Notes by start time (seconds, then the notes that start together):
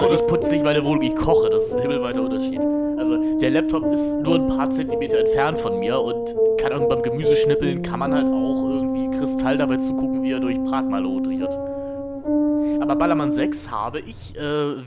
0.00 A#3
0.42 D4
0.84 D#4
1.26 A3
1.71 B3
2.12 C4
2.55 D4
2.96 D#4
3.81 D4
4.24 C4
4.88 A#3
5.07 A3
5.51 A#3
6.34 A3
6.78 A#3
7.22 A3
7.61 F3
8.03 C4
11.39 C#4
12.24 D4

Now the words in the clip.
Also ich putze nicht meine Wohnung, ich koche. Das ist ein himmelweiter Unterschied. Also der Laptop ist nur ein paar Zentimeter entfernt von mir und kann auch beim Gemüseschnippeln kann man halt auch irgendwie Kristall dabei zugucken, wie er durch Prag malodriert. Aber Ballermann 6 habe ich, äh,